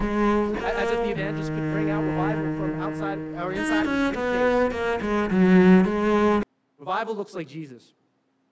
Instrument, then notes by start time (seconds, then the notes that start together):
cello
0.00 G#3
0.59 A#3
1.15 D#3
3.56 D#4
3.84 C#4
4.14 B3
4.71 A#3
5.01 G#3
5.30 F#3
5.84 G#3